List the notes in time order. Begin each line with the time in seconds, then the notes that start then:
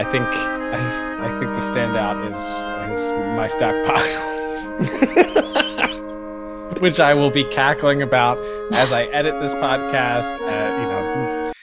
0.00 C4 D#4 G4 D#5
0.58 G#4
1.17 G3 A#4
2.29 G#3 C5 F5
2.88 A#3 D4 A#4
3.44 D#3 D#4 G5
4.61 G#3 C5 D#5
6.92 G#4
9.22 C#4 C#5 F5
10.37 A#3 C#4 F#5
10.94 D#4